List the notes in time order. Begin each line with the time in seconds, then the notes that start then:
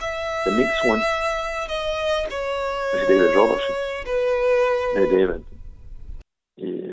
0.00 E5
1.68 D#5
2.30 C#5
4.05 B4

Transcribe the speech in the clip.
The next one was David Robertson. Now, David, he,